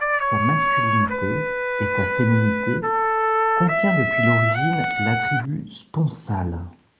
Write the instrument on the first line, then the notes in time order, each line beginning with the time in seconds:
trumpet
0.00 D5
0.20 C#5
1.09 B4
2.82 A4
3.68 E5
4.54 F#5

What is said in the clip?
sa masculinité et sa féminité, contient depuis l'origine l'attribut sponsal,